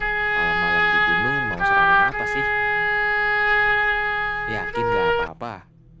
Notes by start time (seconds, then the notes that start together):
0.00 G#4
1.58 G4
2.12 G#4
4.73 A#4